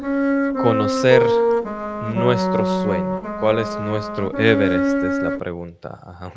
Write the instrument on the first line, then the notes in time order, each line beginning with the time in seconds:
bassoon
0.00 C#4
0.53 C4
1.08 A#3
1.64 G#3
2.14 F#3
3.22 G#3
4.31 C#4